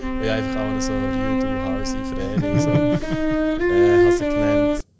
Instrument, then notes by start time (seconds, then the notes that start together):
viola
0.00 C4
2.40 D4
3.01 D#4
3.59 F4
4.19 D4